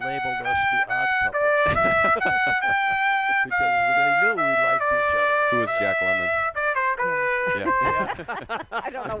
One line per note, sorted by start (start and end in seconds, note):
0.00 0.43 F#5
0.44 0.87 G5
0.88 1.32 F#5
1.33 1.74 D5
1.74 2.18 E5
2.20 2.61 F#5
2.61 3.48 G5
3.50 4.36 F5
4.36 4.79 E5
4.79 5.66 D5
5.66 6.53 E5
6.55 6.75 D5
6.75 6.96 C5
6.98 7.63 B4
7.65 8.09 C5